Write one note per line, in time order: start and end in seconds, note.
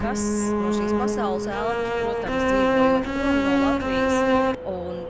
0.00 1.51 G#3
1.51 2.27 A#3
2.27 3.03 C4
3.04 3.80 C#4
3.80 4.55 C4